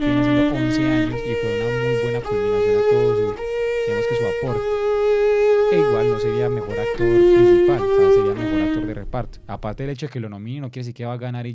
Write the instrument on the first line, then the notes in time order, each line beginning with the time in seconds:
viola
0.00 D4
0.54 D#4
1.11 A#4
2.24 G#4
3.37 A#4
4.47 G#4
6.70 A#4
6.97 F4
7.77 G4
8.36 D#4